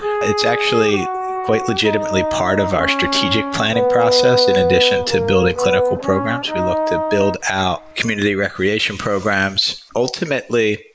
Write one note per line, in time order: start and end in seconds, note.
0.00 0.92 G#4
0.92 1.83 F#4
1.83 2.75 D#4
2.77 3.69 C#4
3.69 5.08 B3
5.08 5.53 A#3
5.53 5.99 B3
6.00 6.46 C#4
6.46 7.38 D#4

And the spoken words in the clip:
It's actually quite legitimately part of our strategic planning process. In addition to building clinical programs, we look to build out community recreation programs, ultimately